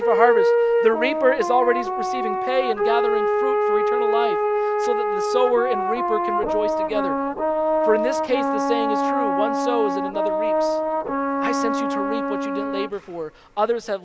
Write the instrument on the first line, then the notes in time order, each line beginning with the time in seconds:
trombone
0.00 A#4
0.93 D#4
1.38 F4
1.85 F#4
2.77 G#4
5.55 F#4
5.97 F4
6.45 D#4
6.90 C#4
7.38 D#4
8.29 C#4
10.13 D#4
11.07 C#4